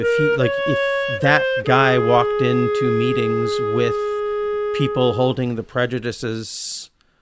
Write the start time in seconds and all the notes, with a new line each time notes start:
0.00 A#4
0.39 C#5
1.21 C5
1.64 G#4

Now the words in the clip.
If he like if that guy walked into meetings with people holding the prejudices